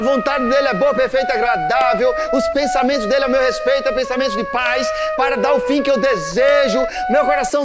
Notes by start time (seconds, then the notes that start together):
0.00 D#5
1.14 F#5
1.71 E5
2.01 D#5
2.26 E5
2.59 F#5
2.90 D#5
4.01 C#5
4.60 D#5
5.17 B4
5.76 C#5
6.36 D#5
6.61 E5
6.92 F#5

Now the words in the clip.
vontade dele é boa, perfeita, agradável, os pensamentos dele a meu respeito, é pensamentos de paz, para dar o fim que eu desejo. Meu coração